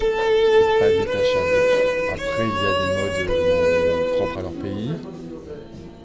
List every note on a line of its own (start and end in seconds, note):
0.00 1.06 A4
1.06 2.15 B4
2.18 3.27 C#5
3.27 4.35 B4